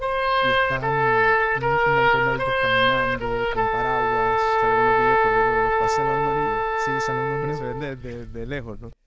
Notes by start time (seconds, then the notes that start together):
0.00 C5
0.81 A4
1.61 A#4
2.38 C5
3.20 A#4
3.55 A4